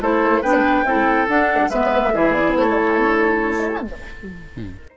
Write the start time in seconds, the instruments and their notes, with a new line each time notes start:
0.00 bassoon A3, clarinet E4, oboe A4, flute C5
0.41 bassoon B3, clarinet D4, oboe B4, flute G5
0.84 bassoon C4, clarinet E4, oboe A4
1.27 clarinet D4, bassoon D4, flute F#5
1.69 bassoon G#3, clarinet B3, oboe B4, flute E5
2.13 bassoon E3, clarinet E4, oboe G#4
2.32 flute D5
2.55 bassoon A3, oboe A4, flute C#5